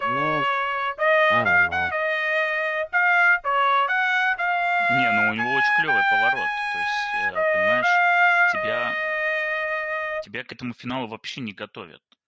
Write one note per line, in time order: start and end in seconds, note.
0.00 0.97 C#5
0.98 1.44 D#5
1.44 1.69 F5
1.71 1.91 F#5
1.91 2.88 D#5
2.92 3.41 F5
3.44 3.88 C#5
3.88 4.36 F#5
4.38 5.35 F5
5.37 5.85 G#5
5.87 6.35 G5
6.35 7.33 G#5
7.34 7.82 D#5
7.82 8.53 F5
8.53 10.24 D#5